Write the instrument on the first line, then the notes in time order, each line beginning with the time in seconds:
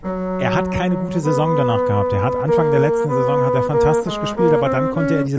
bassoon
0.03 F#3
1.22 B3
2.47 A#3
3.07 B3
3.71 A#3
4.05 G#3
4.36 A#3
4.63 C4
4.94 C#4